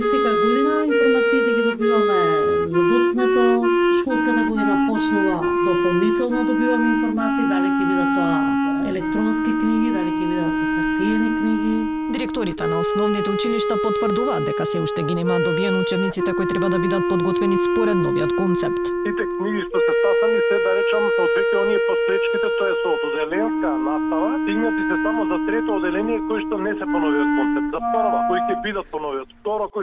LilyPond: \new Staff \with { instrumentName = "clarinet" } { \time 4/4 \tempo 4 = 67 gis'4 ais'4 gis'4 f'8 fis'8 | f'8 dis'8 cis'8 dis'8 f'4 dis'4 | cis'2 dis'2~ | dis'2 gis'2~ |
gis'4 ais'4 f'2~ | f'2 ais'2~ | ais'2 dis'2~ | dis'2 d'4 ais4 | }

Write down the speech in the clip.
секоја година, информациите ги добиваме за доцнето. Школската година почнува дополнително добиваме информации, дали ќе бидат тоа електронски книги, дали ќе бидат хартиени книги. Директорите на основните училишта потврдуваат дека се уште ги немаат добиен учебниците кои треба да бидат подготвени според новиот концепт. Сите книги што се стасани се да речам од веќе оние постоечките, тоа е со одделенска настава, стигнати се само за трето одделение кои што не се по новиот концепт. За прво кои ќе бидат по новиот, второ кои